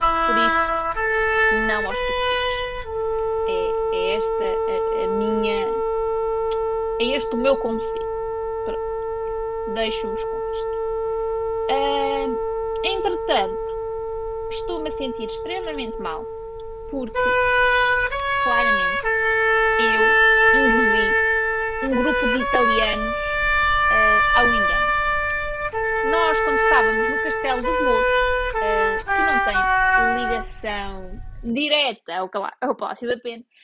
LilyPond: \new Staff \with { instrumentName = "oboe" } { \time 4/4 \tempo 4 = 63 e'4 a'4 b'4 a'4~ | a'1~ | a'1~ | a'1~ |
a'2 b'4 cis''4 | a'2. b'8 cis''8 | d''2. a'4~ | a'4 b'4 a'8 g'8 fis'4 | }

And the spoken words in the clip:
por isso não aos tuk-tuks. É, é esta a, a, minha. É este o meu conselho. Pronto. Deixo-vos com isto. Uh, entretanto, estou-me a sentir extremamente mal porque claramente eu induzi um grupo de italianos uh, ao engano. Nós, quando estávamos no Castelo dos Mouros, uh, que não tem ligação direta ao, ao Palácio da Pena,